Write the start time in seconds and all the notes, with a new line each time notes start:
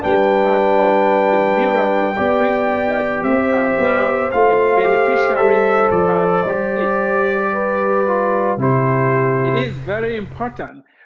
0.00 G3 D4 B4 G5
2.16 B3 G4 D5
3.23 C4 C5 E5
3.77 B3
4.31 A3 F4 F5
4.83 G4
5.35 G3 A4 E5
5.90 F3 D5
6.45 G3 G4
7.52 B4
8.07 F4
8.57 C3 E4 G4 C5